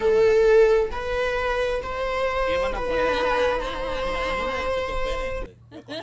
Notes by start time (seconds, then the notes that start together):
0.00 A4
0.91 B4
1.82 C5
2.75 B4
3.61 C5